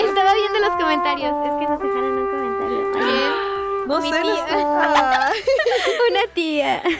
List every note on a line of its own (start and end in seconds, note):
0.00 0.60 G4
0.61 1.20 F4
1.20 1.79 D4
1.79 3.89 G4
3.91 4.49 E4
4.49 5.09 D4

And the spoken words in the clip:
estaba viendo los comentarios. Es que nos dejaron un comentario. No Mi sé, no tía. estoy- una tía.